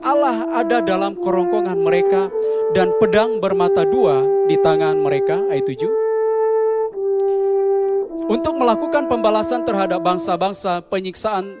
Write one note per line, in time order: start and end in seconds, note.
0.00 1.15 E4
1.15 1.71 F4
1.71 2.29 G4
2.31 3.45 A4
3.45 5.76 G4
5.76 6.92 A4
6.92 8.08 G4
8.09 10.40 E4